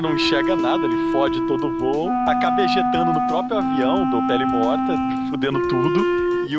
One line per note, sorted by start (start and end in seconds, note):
0.00 2.00 E4
2.00 3.50 B3
3.50 5.50 C4
5.50 6.47 F4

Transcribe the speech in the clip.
não enxerga nada, ele fode todo o voo, acaba ejetando no próprio avião do Pele Morta, fudendo tudo. E